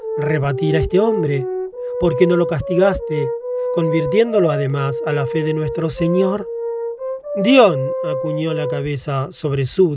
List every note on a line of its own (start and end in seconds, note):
0.00 0.42 A4
0.46 0.88 G4
0.88 1.28 A4
1.28 1.70 F#4
1.72 2.57 B4
2.58 2.98 C#5
2.98 3.40 A#4
3.40 4.24 B4
4.24 4.66 D#5
4.69 5.95 A#4
5.95 6.37 C5
6.37 6.98 A#4
6.98 7.19 C5
7.23 7.63 D5
7.63 8.45 C5
8.45 8.87 B4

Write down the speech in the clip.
rebatir a este hombre? ¿Por qué no lo castigaste, convirtiéndolo además a la fe de nuestro Señor? Dion acuñó la cabeza sobre su